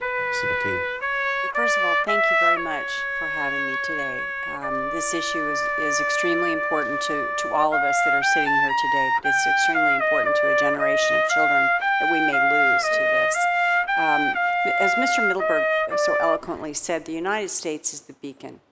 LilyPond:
\new Staff \with { instrumentName = "trumpet" } { \time 4/4 \tempo 4 = 117 b'2 cis''4 d''4 | e''4 cis''2.~ | cis''4 d''2.~ | d''2. f''4 |
g''8 a''8 ais''4 g''4 f''8 dis''8 | d''4 dis''4 f''4 g''4 | f''4 dis''4 f''4 g''4 | f''2 dis''4 d''4 | }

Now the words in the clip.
Mrs. McCain. First of all, thank you very much for having me today. Um, This issue is, is extremely important to, to all of us that are sitting here today, but it's extremely important to a generation of children that we may lose to this. Um, As Mr. Middleberg so eloquently said, the United States is the beacon.